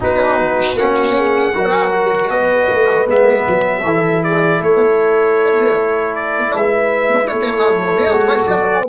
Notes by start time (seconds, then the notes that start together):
0.00 B3 D#4 F#4 B4
0.76 A#3 C#4 F#5
1.17 G#4
1.53 F#3 F#4 A#4
2.29 B3 B4 D#5
2.69 A3
3.07 G#3 B3 E5
3.47 F#3
3.84 E3 E4 A4
4.23 G#4 D5
4.58 A3 A4 C#5
6.15 D5
6.54 G#3 B4 E5
7.27 A3 A4 C#5
8.05 G#3 F#4
8.46 F#3 D5